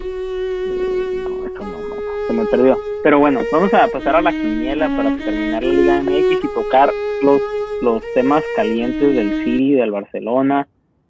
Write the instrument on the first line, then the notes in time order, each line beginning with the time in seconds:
viola
0.00 F#4
1.61 G#4
3.22 A#4
3.98 D#4
4.77 C#4
5.19 D#4
5.63 F4
6.01 F#4
6.41 G#4
8.01 A#4
8.80 D#4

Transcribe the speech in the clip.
Eh, no, eso no, no, no, se me perdió. Pero bueno, vamos a pasar a la quiniela para terminar la Liga MX y tocar los, los temas calientes del City, del Barcelona.